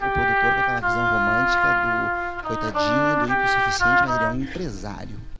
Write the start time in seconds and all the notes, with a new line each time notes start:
0.00 G4
0.81 F4
2.43 D#4
2.73 D4
3.28 G4
3.79 F4
4.06 D#4